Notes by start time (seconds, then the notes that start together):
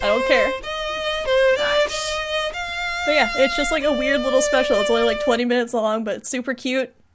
0.00 C5
0.63 D#5
1.25 C5
1.56 D5
1.89 D#5
2.53 F5
3.80 D5